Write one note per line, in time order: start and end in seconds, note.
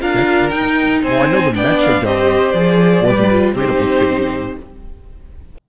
0.00 0.52 D4
0.00 0.51 F4
0.00 1.02 A#4
0.00 0.49 F5
0.49 1.03 D#4
0.49 1.53 D#4
0.49 1.00 G5
1.02 1.53 C4
1.02 1.53 C5
1.02 1.54 G#5
1.53 2.02 B3
1.53 2.04 D4
1.53 2.03 D5
1.53 1.80 G5
1.81 2.06 F5
2.02 2.53 C4
2.02 2.55 G4
2.02 3.05 C5
2.02 2.51 D#5
2.51 3.04 F3
2.51 3.05 G#4
2.51 3.53 D5
3.05 3.53 G3
3.05 3.31 G4
3.05 3.54 B4
3.31 3.56 F4
3.53 4.55 C4
3.53 4.58 D#4
3.53 4.56 G4
3.53 4.58 C5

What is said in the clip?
That's interesting. Well, I know the Metrodome was an inflatable stadium.